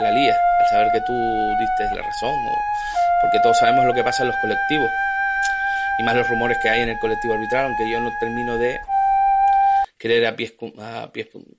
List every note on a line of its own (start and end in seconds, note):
0.00 0.96 F5
0.96 1.94 F#5
2.00 2.94 G#5
2.94 3.91 F5
3.91 6.86 G5
6.88 8.84 G#5
8.87 9.85 G5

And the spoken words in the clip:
la lía al saber que tú diste la razón o porque todos sabemos lo que pasa en los colectivos y más los rumores que hay en el colectivo arbitral, aunque yo no termino de creer a pies, a pies